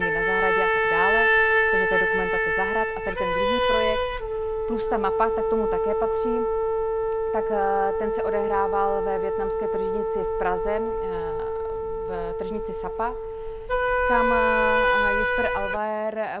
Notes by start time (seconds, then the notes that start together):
0.00 A4
3.15 B4
4.20 A4
13.68 B4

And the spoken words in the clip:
mít na zahradě a tak dále. Takže to je dokumentace zahrad. A tady ten druhý projekt, plus ta mapa, tak tomu také patří. Tak eh, ten se odehrával ve větnamské tržnici v Praze, eh, v tržnici Sapa kam eh, Jesper Alvaer